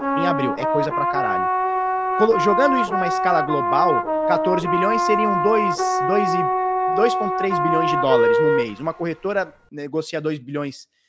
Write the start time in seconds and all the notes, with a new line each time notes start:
0.00 C#4
0.60 D#4
0.89 F4
1.15 F#4
2.30 F4
2.91 F#4
3.48 F4
4.05 D#4
4.63 F4
5.77 F#4
7.49 F4
8.07 A#4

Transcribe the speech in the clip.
em abril. É coisa pra caralho. Colo jogando isso numa escala global, 14 bilhões seriam 2,3 bilhões de dólares no mês. Uma corretora negocia 2 bilhões